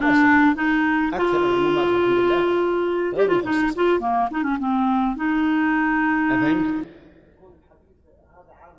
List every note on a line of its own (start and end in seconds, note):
0.00 0.55 D4
0.55 1.12 D#4
1.16 3.16 F4
3.16 3.28 G4
3.28 3.42 F4
3.43 3.71 D#4
3.75 4.00 F4
4.00 4.28 A#3
4.30 4.43 D#4
4.43 4.57 C#4
4.59 5.16 C4
5.16 6.84 D#4